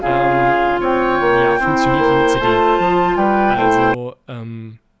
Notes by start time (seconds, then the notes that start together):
0.00 C#3 F4 G#4 F5
0.80 C4 C#5 G5
1.20 A#3
1.59 C4 E4 C5
1.98 A#3
2.38 A3 F4 A5
2.78 F3
3.15 G3 B4 G5
3.56 A3 E4 C5